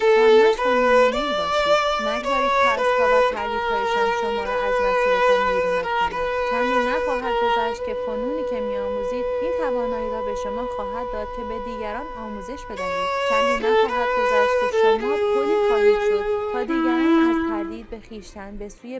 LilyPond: \new Staff \with { instrumentName = "violin" } { \time 4/4 \tempo 4 = 108 a'4 b'4 d''2 | cis''4 b'4 ais'2 | b'2~ b'8 ais'8 b'4~ | b'4 ais'4 b'2~ |
b'1~ | b'2. cis''4~ | cis''8 a'8 b'4. a'8 gis'4~ | gis'2 e'2 | }